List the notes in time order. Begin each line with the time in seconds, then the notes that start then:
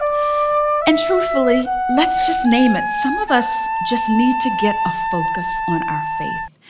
0.00 D5
0.81 E5
1.64 F#5
2.44 G#5
3.26 A5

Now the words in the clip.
And truthfully, let's just name it. Some of us just need to get a focus on our faith.